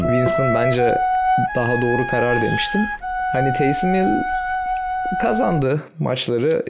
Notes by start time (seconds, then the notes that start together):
0.00 E5
0.76 F#5
1.46 G#5
3.00 F#5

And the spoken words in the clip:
Winston bence daha doğru karar demiştim. Hani Taysom Hill kazandı maçları.